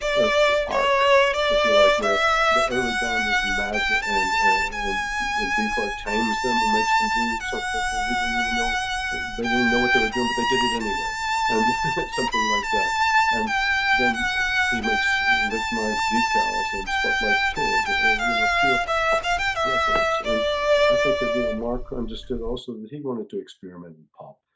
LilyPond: \new Staff \with { instrumentName = "violin" } { \time 4/4 \tempo 4 = 89 d''4 cis''4 d''4 e''4 | fis''4. g''8 a''4 gis''4~ | gis''4 a''2 fis''4~ | fis''2 g''4 ais''4 |
a''2 ais''16 b''8 a''4~ a''16 | g''4 fis''4 g''4 a''4~ | a''4 g''4 a''8 g''8 f''4 | e''8 f''16 g''16 e''4 d''2 | }